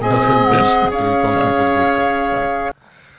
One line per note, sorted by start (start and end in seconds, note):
0.00 0.91 C4
0.00 2.72 G#4
0.00 0.90 D#5
0.00 0.44 G#5
0.44 0.89 F#5
0.90 2.72 C#4
0.90 2.71 C#5
0.90 2.72 F5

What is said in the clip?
Na To swoim jest, wiesz, boisku, trójkątnym tak. pod górkę. Tak.